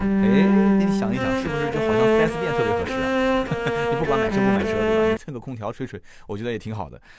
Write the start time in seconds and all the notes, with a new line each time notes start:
0.00 G3
1.15 C4
1.46 A#3
1.73 A3
2.28 A#3
2.88 C4
3.46 A#3
4.05 A3
4.30 G3
4.62 A3